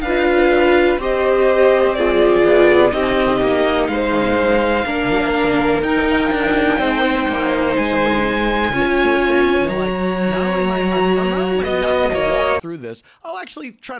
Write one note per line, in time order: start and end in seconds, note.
0.00 0.97 D4
0.00 1.00 B4
0.00 0.97 F5
0.06 0.99 F4
0.97 2.42 C4
0.97 1.96 G4
0.97 1.96 C5
0.97 1.94 D#5
1.94 2.91 F4
1.94 2.93 G#4
1.94 2.91 D5
2.43 2.92 B3
2.91 3.41 C4
2.91 4.84 D#4
2.91 3.90 G4
2.91 3.87 D#5
3.41 3.88 A#3
3.87 4.84 G#3
3.87 4.85 C5
3.87 5.80 F5
4.85 5.82 A#3
4.85 5.82 D4
4.85 6.78 A#4
5.82 8.72 D#4
5.82 6.30 D#4
5.82 7.76 G5
6.31 6.78 D4
6.78 7.26 C4
6.78 8.72 C5
7.27 7.76 A#3
7.76 8.71 G#3
7.76 9.69 G#5
8.71 9.68 C#4
8.71 9.69 F4
8.71 11.64 C#5
9.68 11.62 F#3
9.68 12.60 F#4
9.68 11.62 A#5
11.62 12.12 B3
11.62 12.59 D#5
11.62 12.12 D#5
12.12 12.60 A#3
12.12 12.60 C#5